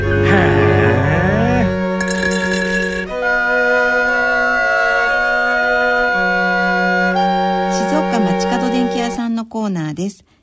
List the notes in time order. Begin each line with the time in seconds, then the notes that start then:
0.00 C#3 F4 G#4 C#5
1.01 F#3 F#4 A#4
3.06 B3 B4 D#5
4.06 C#5 E5
4.60 A#3
5.08 B3 D#5
5.63 B4
6.12 F#3 C#5
7.13 A#4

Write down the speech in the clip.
え静岡町角電気屋さんのコーナーです